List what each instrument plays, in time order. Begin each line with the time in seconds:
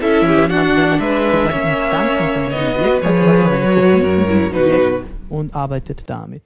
0.00 cello C#4, viola E4, violin A4 E5
0.26 violin G4
0.49 cello D4, viola D4, violin F#4 F#5
0.99 cello G#3, violin B4 E5
1.49 cello A#3, viola C#4, violin C#5
2.49 cello B3, viola D#4, violin D#5
2.75 viola F#4, violin B4
3.01 cello F3, viola G#4, violin C#5
3.51 cello F#3, viola F#4
4.01 cello F#2, violin A#4
4.27 viola E4
4.51 cello B2, viola D#4, violin F#4 B4